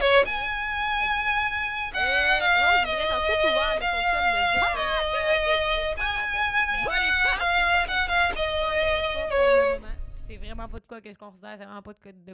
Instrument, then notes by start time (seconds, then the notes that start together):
violin
0.00 C#5
0.25 G#5
1.93 F#5
2.40 F5
2.84 D#5
3.81 F5
4.76 D#5
5.97 G#5
6.89 F#5
7.39 F5
7.87 F#5
8.08 F5
8.35 D#5
9.30 C#5